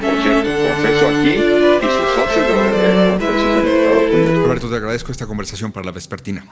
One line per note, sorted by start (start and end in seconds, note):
0.00 0.46 A3
0.00 0.43 C#4
0.00 1.60 A4
0.00 0.44 E5
0.43 1.36 D3
0.43 1.34 D4
0.43 1.35 F#5
1.35 1.80 D4
1.35 1.80 F4
1.35 1.80 D5
1.61 1.81 B4
1.80 2.02 C4
1.80 2.26 G4
1.80 3.17 C5
1.80 2.71 E5
2.03 2.26 A#3
2.27 2.50 A3
2.27 3.18 A4
2.51 2.74 G3
2.71 3.19 F#3
2.71 3.17 D5
3.19 3.64 G#3
3.19 4.56 E4
3.19 3.87 B4
3.19 3.64 E5
3.64 4.10 A3
3.64 4.09 C5
3.89 4.33 A4
4.11 4.57 E3
4.11 4.56 B4
4.33 4.56 G#4